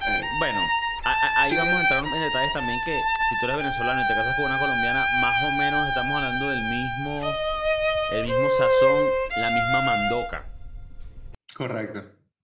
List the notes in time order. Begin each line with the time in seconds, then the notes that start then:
0.00 G5
0.22 A#5
1.03 A5
1.50 G5
2.04 A#5
2.57 A5
3.58 G5
7.22 D#5
8.28 C5
9.29 F5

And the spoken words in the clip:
Eh, bueno, ahí vamos a entrar en detalles también que si tú eres venezolano y te casas con una colombiana, más o menos estamos hablando del mismo, el mismo sazón, la misma mandoca. Correcto.